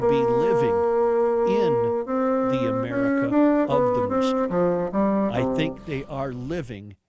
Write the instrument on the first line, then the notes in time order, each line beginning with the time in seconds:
bassoon
0.00 A#3
2.05 C4
2.89 C#4
3.29 D4
3.68 B3
4.08 C4
4.49 F3
4.92 G3
5.32 C3